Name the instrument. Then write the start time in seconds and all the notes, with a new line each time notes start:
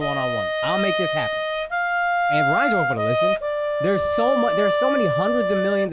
clarinet
0.00 D#5
1.69 F5
2.95 D#5
3.40 D5